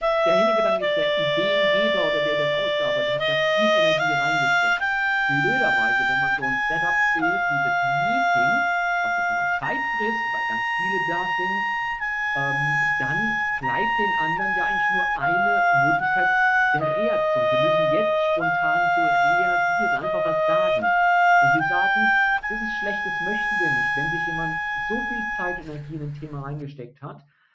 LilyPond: \new Staff \with { instrumentName = "clarinet" } { \time 4/4 \tempo 4 = 75 e''4 d''2. | dis''4 f''4 g''2 | gis''4 f''2. | ais''2. gis''4~ |
gis''4 ais''4 gis''4 f''4 | fis''4 dis''2 f''4~ | f''4 dis''4 f''4 g''4 | gis''1 | }